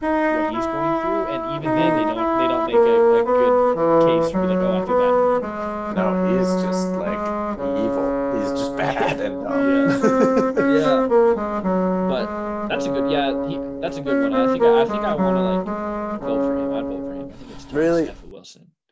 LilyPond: \new Staff \with { instrumentName = "bassoon" } { \time 4/4 \tempo 4 = 111 dis'4 e'2 dis'4 | e'4 ais4 b4 e4 | fis4 b4 gis4 fis4~ | fis4 gis4 cis2~ |
cis4. cis'4 c'4 cis'8 | c'8 ais8 gis8 fis4 gis4 cis8~ | cis2 cis'8 c'8 ais8 gis8 | fis4 gis4 cis2 | }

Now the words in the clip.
what he's going through. And even then they Mhm. don't they don't make a, a good case for be like, oh, I feel bad for him. No, he's just like evil. He's just bad and dumb. Yeah. yeah. But that's a good yeah, he that's a good one. I think I, I think I want to like vote for him. I'd vote for him. I think it's Thomas Really? F. Wilson.